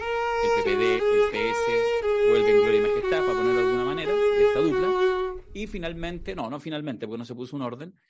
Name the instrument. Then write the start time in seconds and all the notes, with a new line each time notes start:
violin
0.00 A#4
0.65 F#4
0.99 G#4
1.34 A#4
2.01 G#4
3.02 F#4
4.04 G#4
4.70 F#4